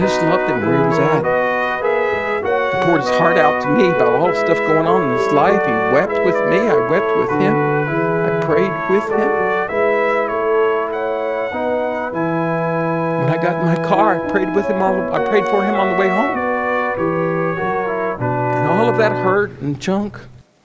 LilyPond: <<
  \new Staff \with { instrumentName = "trumpet" } { \time 4/4 \tempo 4 = 99 b'4. cis''8 dis''4 e''4 | fis''4 dis''4 b'4 e''4 | cis''4 d''4 e''8 d''8 cis''4 | b'2 cis''4 d''4 |
e''4 cis''4 fis''2 | gis''1~ | gis''4 fis''4 e''4 d''4 | cis''2 b'2 | }
  \new Staff \with { instrumentName = "horn" } { \time 4/4 fis'4 gis'8 ais'8 b'2 | cis''4 b'2. | a'2 b'4 a'4~ | a'4 gis'4 a'2 |
b'4 a'4 cis''4 b'4~ | b'1 | cis''2. b'4~ | b'4 ais'4 fis'2 | }
  \new Staff \with { instrumentName = "trombone" } { \time 4/4 dis'4 e'4 fis'4 gis'4 | fis'2. e'4~ | e'4 fis'4 e'2 | fis'4 e'2 fis'4 |
e'2. dis'4 | e'1~ | e'4 fis'2. | g'4 fis'8 e'8 d'2 | }
  \new Staff \with { instrumentName = "tuba" } { \time 4/4 b4 e4 b4 ais8 gis8 | ais8 fis8 b4. a8 gis4 | a8 g8 fis4 gis4 a4 | d4 e4 a4 gis8 fis8 |
gis4 a2 b4 | e2. e'8 dis'8 | cis'8 b8 ais2 b4 | e4 fis4 b,2 | }
>>